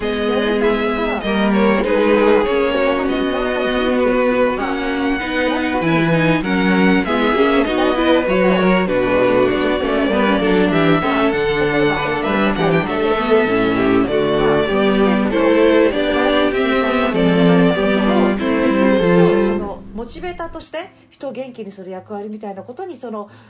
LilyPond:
<<
  \new Staff \with { instrumentName = "violin" } { \time 4/4 \tempo 4 = 98 dis''4 e''4 dis''8 cis''8 b'4 | cis''4 dis''4. b'4 fis''8~ | fis''4. gis''4 fis''4 e''8~ | e''8 dis''4 cis''4 b'4 d''8~ |
d''4. e''4 fis''4. | e''8 fis''16 g''16 e''2 d''4~ | d''4 c''4 d''4 e''4 | d''2 c''2 | }
  \new Staff \with { instrumentName = "violin" } { \time 4/4 gis'2 ais'4 gis'4~ | gis'8 fis'2.~ fis'8~ | fis'8 b'2 ais'4 gis'8~ | gis'8 fis'8 b'4 ais'8 fis'4.~ |
fis'8 b'8 a'8 g'8 a'4. b'16 a'16 | b'8 g'8 a'4. g'8 fis'4 | g'4 a'4 g'2 | a'4 g'8 f'8 e'4 a'4 | }
  \new Staff \with { instrumentName = "viola" } { \time 4/4 b2 ais4 dis'4 | cis'4. b2 cis'8~ | cis'8 dis'4 e'8 dis'8 cis'4 b8 | cis'8 dis'8 e'8 fis'4 d'4. |
cis'8 b16 cis'16 d'4 cis'8 d'4.~ | d'4. b8 cis'4 a4 | b4 e'4 d'4 c'8 b8 | c'4 b4 c'4 f'4 | }
  \new Staff \with { instrumentName = "cello" } { \time 4/4 gis2 g4 gis4 | ais4 b2~ b8 ais8~ | ais8 b4 e4 fis4 gis8 | ais8 b4 fis4 b,4 b8 |
a8 g8 fis8 e8 a8 d4. | g8 e8 a4 a,4 d4 | g4 a4 b4 c'4 | f4 g4 a8 g8 f8 g8 | }
>>